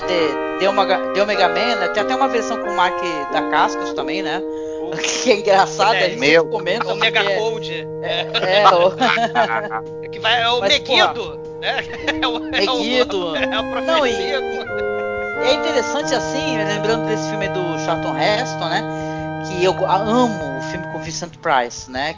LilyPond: <<
  \new Staff \with { instrumentName = "trumpet" } { \time 4/4 \tempo 4 = 91 dis''2 f''4 dis''4 | gis''2 g''2~ | g''1~ | g''1~ |
g''1~ | g''16 gis''4 g''4 f''4.~ f''16~ | f''16 g''2.~ g''8.~ | g''1 | }
  \new Staff \with { instrumentName = "horn" } { \time 4/4 ais'4 c''4 d''4 c''4~ | c''4 ais'2.~ | ais'1~ | ais'1~ |
ais'1~ | ais'16 c''4 g'4 c''4 ais'8.~ | ais'1~ | ais'1 | }
  \new Staff \with { instrumentName = "trombone" } { \time 4/4 g'2 gis'4 g'4 | f'2 dis'2~ | dis'1~ | dis'1~ |
dis'1~ | dis'2.~ dis'16 d'8.~ | d'16 dis'2.~ dis'8.~ | dis'1 | }
  \new Staff \with { instrumentName = "tuba" } { \time 4/4 dis'4 c'4 b4 c'4 | f'4 d'4 dis'2 | dis1~ | dis1~ |
dis2~ dis16 dis'4 d'8.~ | d'16 c'4 ais4 gis4 ais8.~ | ais16 dis2.~ dis8.~ | dis1 | }
>>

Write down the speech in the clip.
De, The, Omega, The Omega Man, né? Tem até uma versão com o Mark da Cascos também, né? Uh. Que é engraçado, É, a gente meu. sempre comenta. O Mega porque- Code. É, É, o- que vai, é o Mas, Meguido. Né? É o, é o- Meguido. É a Não, e- com- É interessante assim, lembrando desse filme do Charlton Heston, né? Que eu amo o filme com Vincent Price, né?